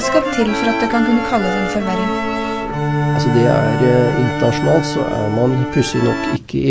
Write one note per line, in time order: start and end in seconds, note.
0.00 0.23 C4
0.00 0.44 C4
0.00 0.34 C5
0.00 0.22 E5
0.24 0.46 D4
0.24 0.46 F5
0.38 0.89 C#4
0.38 0.48 A#4
0.46 0.90 E4
0.46 1.36 A4
0.46 0.91 G5
0.90 1.35 D4
0.90 1.11 D4
0.90 1.79 F5
1.11 1.33 C#4
1.36 1.80 B3
1.36 1.80 D4
1.36 1.81 G#4
1.79 2.69 A3
1.79 2.70 C#4
1.79 6.36 A4
1.79 2.68 E5
2.70 5.49 D3
2.70 5.92 D4
2.70 5.71 F#5
5.49 5.94 D4
5.71 5.92 G5
5.92 6.36 C#4
5.92 6.36 E4
5.92 6.36 A5